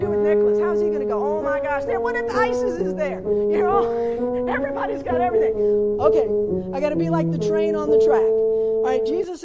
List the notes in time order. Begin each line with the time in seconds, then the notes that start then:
0.00 G#3
1.40 C#4
1.86 A#3
2.33 B3
2.77 F#3
3.23 G#3
3.71 A#3
4.17 B3
4.57 C#4
5.09 B3
5.30 A3
5.53 G#3
6.02 A3
6.24 G#3
6.49 F#3
6.92 E3
7.38 G#3
7.86 A3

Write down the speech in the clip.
to do with Nicholas? How's he going to go? Oh my gosh, there, what if the ISIS is there? You know, everybody's got everything. Okay, I got to be like the train on the track. All right, Jesus